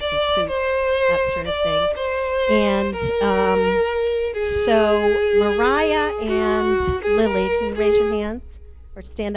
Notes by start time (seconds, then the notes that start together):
0.00 D5
0.47 C5
1.45 D5
1.96 C5
2.92 A#4
4.33 G#4
6.28 F#4
7.02 G#4
7.24 A#4
7.75 G#4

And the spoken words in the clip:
some soups, that sort of thing. And um, so Mariah and Lily, can you raise your hands or stand